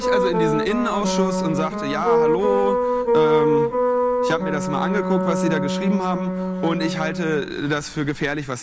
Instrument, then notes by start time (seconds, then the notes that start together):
bassoon
0.00 B3
0.31 A3
0.68 G#3
1.02 F#3
1.70 G#3
2.03 A#3
2.40 B3
3.05 A#3
3.69 B3
4.39 F#3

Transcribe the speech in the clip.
ich also in diesen Innenausschuss und sagte, ja, hallo, ähm, ich habe mir das mal angeguckt, was Sie da geschrieben haben, und ich halte das für gefährlich, was